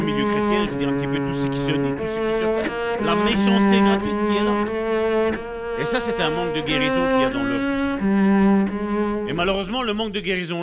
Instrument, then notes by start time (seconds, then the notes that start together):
cello
0.00 G#3
0.69 C#3
1.97 A3
2.67 A#3
2.98 G#3
3.34 G3
4.00 G#3
4.66 A3
5.35 A#3
6.69 C4
7.32 C#4
7.99 G3
8.69 G#3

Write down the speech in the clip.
milieux chrétiens, je veux dire un petit peu tout ce qui se dit, tout ce qui se fait, la méchanceté gratuite qui est là. Et ça, c'est un manque de guérison qu'il y a dans leur vie. Et malheureusement, le manque de guérison